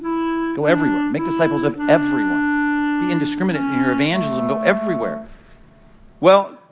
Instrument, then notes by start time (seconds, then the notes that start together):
clarinet
0.00 E4
0.59 D4
1.14 E4
1.76 D4
3.49 C#4
4.09 A3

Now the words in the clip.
Go everywhere. Make disciples of everyone. Be indiscriminate in your evangelism. Go everywhere. Well,